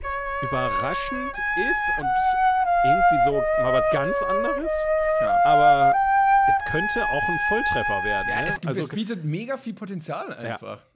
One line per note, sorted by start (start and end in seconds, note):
0.02 1.33 C#5
1.33 1.99 G#5
2.00 2.65 F#5
2.65 3.31 F5
3.31 3.93 D#5
3.93 4.59 C#5
4.62 5.26 D#5
5.26 5.92 F5
5.93 6.58 G5
6.58 8.56 G#5